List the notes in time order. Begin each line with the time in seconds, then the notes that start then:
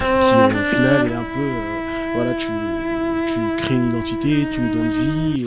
0.00 C4
0.53 D4
1.08 E4
4.30 D#4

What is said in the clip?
qui euh, au final est un peu, euh, voilà, tu, tu crées une identité, tu lui donnes vie.